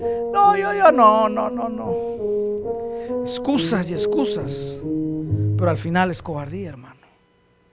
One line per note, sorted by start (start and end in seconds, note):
0.00 0.44 A#3
0.44 0.85 F#3
0.85 1.85 B3
1.85 2.17 A#3
2.17 2.61 G#3
2.64 3.07 A#3
3.07 3.51 B3
3.54 3.71 E3
3.71 3.93 F#3
3.94 4.38 G#3
4.40 4.81 C#3
4.81 5.25 D#3
5.29 5.73 G#2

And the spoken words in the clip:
No, yo, yo, no, no, no, no. Excusas y excusas. Pero al final es cobardía, hermano.